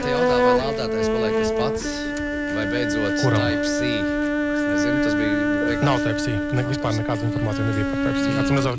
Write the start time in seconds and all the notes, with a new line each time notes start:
0.00 B3
0.61 A3
1.82 D4
7.49 C#4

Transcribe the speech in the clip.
te jautā, vai lādētājs paliek tas pats, vai beidzot Kuram? Type-C. Es nezinu, tas bija. vienkārši- Nav Type-C. Ne, vispār nekādas informācijas nebija par Type-C. Mm. Atcīm redzot,